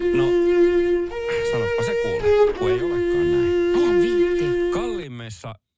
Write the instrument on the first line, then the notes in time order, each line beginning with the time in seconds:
viola
0.00 F4
1.11 A#4
2.20 G#4
2.56 F#4
2.78 F4